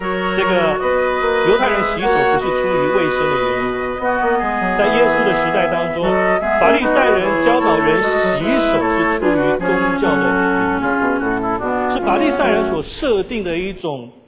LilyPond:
<<
  \new Staff \with { instrumentName = "flute" } { \time 4/4 \tempo 4 = 150 cis''2 dis''2 | e''4 fis''4 dis''2~ | dis''1 | e''2. dis''4 |
e''4 dis''4 cis''2 | dis''4 e''4 cis''4 b'4 | cis''4 a'2 gis'4 | a'4 fis'4 f'4 fis'4 | }
  \new Staff \with { instrumentName = "oboe" } { \time 4/4 ais'2 b'2~ | b'4 cis''4 b'2~ | b'2 fis'4 gis'4~ | gis'2. a'4 |
gis'4 fis'4 gis'4 a'4~ | a'4 b'4 a'4 gis'8 fis'8 | gis'4 fis'2 f'4 | fis'8 e'8 d'4 cis'2 | }
  \new Staff \with { instrumentName = "clarinet" } { \time 4/4 fis'1 | gis'4 fis'2.~ | fis'2 b2~ | b2. fis'4 |
b8 cis'8 dis'8 fis'8 e'2 | fis'4 e'2 f'8 fis'8 | cis'1~ | cis'4 b4 gis8 a16 b16 a4 | }
  \new Staff \with { instrumentName = "bassoon" } { \time 4/4 fis2 b4 ais4 | gis4 ais4 b2~ | b4 b,4 b8 ais8 gis8 fis8 | e2. fis4 |
gis8 ais8 b4 e4 a4 | gis8 fis8 gis4 a4 d'4 | f4 fis2 cis8 b,8 | a,4 b,4 cis4 fis,4 | }
>>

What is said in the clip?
这个。犹太人洗手不是出于卫生的原因啊，在耶稣的时代当中，法利赛人教导人洗手是出于宗教的礼仪，是法利赛人所设定的一种